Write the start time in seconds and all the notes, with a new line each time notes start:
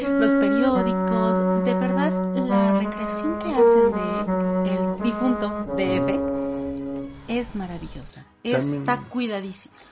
0.00 C#4
0.74 F#3
2.47 G3
2.82 G#3
3.55 A#3
3.90 G#3
4.25 F#3
4.99 G#3
5.65 C#3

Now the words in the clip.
los periódicos, de verdad, la recreación que hacen de el difunto DF es maravillosa, También- está cuidadísima.